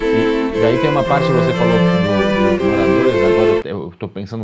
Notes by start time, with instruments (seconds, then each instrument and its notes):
0.00 cello A3, viola C4, violin E4 A4
0.52 viola E4, violin A4 C5
0.74 violin B4
1.04 cello E3, viola G4, violin C5
1.53 cello F3, viola A4, violin D5
2.05 cello G3, viola G4, violin B4
2.36 viola F4
2.58 cello C3, viola E4, violin G4 C5
3.09 cello A3, viola F4, violin A4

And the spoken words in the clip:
E, e aí tem uma parte, você falou do- dos moradores, agora eu estou pensando